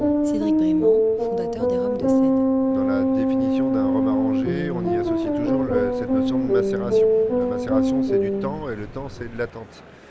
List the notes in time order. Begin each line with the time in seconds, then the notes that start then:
0.00 D4
0.40 D#4
0.80 A3
1.18 A#3
1.59 B3
2.01 C4
4.45 F3
4.84 F4
5.05 E4
5.25 D4
5.46 C4
5.68 B3
6.07 C4
6.47 G3
6.89 A3
7.29 B3
7.68 C4
8.08 G3